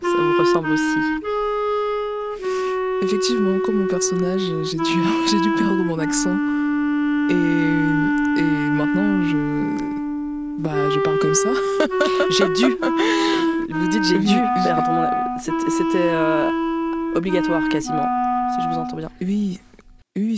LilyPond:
\new Staff \with { instrumentName = "clarinet" } { \time 4/4 \tempo 4 = 101 f'4 dis'4 gis'2 | fis'1 | e'2 d'2~ | d'1~ |
d'2 g'2 | fis'4. e'4. dis'4 | b2 e'2~ | e'4 dis'4 b2 | }